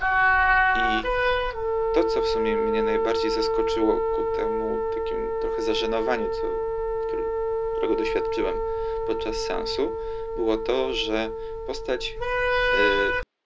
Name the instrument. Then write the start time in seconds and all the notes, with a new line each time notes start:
oboe
0.00 F#4
1.04 B4
1.53 A4
12.20 B4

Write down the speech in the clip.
I to, co w sumie mnie najbardziej zaskoczyło ku temu takim trochę zażenowaniu, co, którego doświadczyłem podczas seansu, było to, że postać y,